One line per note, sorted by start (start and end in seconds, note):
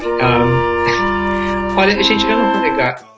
0.00 0.97 A#3
0.00 1.91 F4
0.00 1.90 D5
0.00 1.94 A#5
0.97 1.92 G3
1.92 2.86 C4
1.92 2.86 E4
1.92 2.86 C5
1.92 2.86 A5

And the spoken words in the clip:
ahn, Olha, gente, eu não vou negar.